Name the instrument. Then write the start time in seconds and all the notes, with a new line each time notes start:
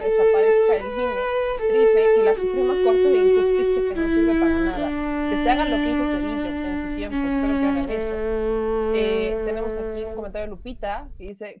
viola
0.00 A4
0.79 B4
1.58 A4
2.36 F#4
3.94 E4
4.75 D4
7.10 C#4
7.88 A3